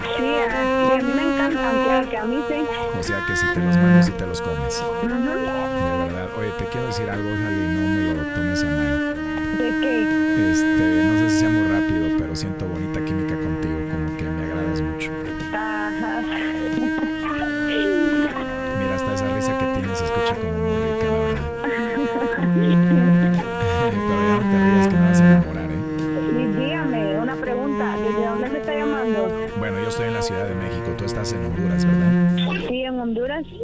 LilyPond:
\new Staff \with { instrumentName = "cello" } { \time 4/4 \tempo 4 = 59 ais8 c'8 cis'8 c'8 ais4 f'8 f8 | ais4 c'4 ais4 dis'4 | d'4 dis'2. | dis2. dis'4~ |
dis'4 d'4 c'4. ais8 | a4 ais4 f4 ais8 gis8 | g8 f8 dis2 gis4 | a4 ais4 ais,4 f4 | }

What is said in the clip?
Sí, a, sí, a mí me encantan, claro que a mí sí. O sea que si te los mando, si te los comes. Ujú. De verdad. Oye, te quiero decir algo, ojalá y no me lo tomes a mal. ¿De qué? Este, no sé si sea muy rápido, pero siento bonita química contigo, como que me agradas mucho. Ajá. Mira, hasta esa risa que tienes se escucha como muy rica, la verdad. pero ya no te rías que me vas a enamorar, ¿eh? Y dígame, una pregunta, ¿desde dónde me está llamando? Bueno, yo estoy en la Ciudad de México, tú estás en Honduras, ¿verdad? Sí, en Honduras.